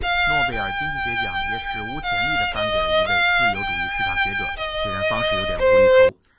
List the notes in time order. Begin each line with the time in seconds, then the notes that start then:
0.02 F5
0.51 G5
2.02 F5
2.55 D#5
3.06 F5
3.54 G5
4.56 D#5
5.59 C5